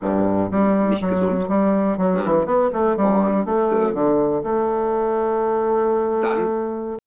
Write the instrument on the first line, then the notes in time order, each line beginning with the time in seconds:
bassoon
0.01 G2
0.51 G3
1.00 F#3
1.48 G3
1.97 F#3
2.24 E3
2.45 B3
2.72 A3
2.96 G3
3.45 A3
3.93 D3
4.43 A3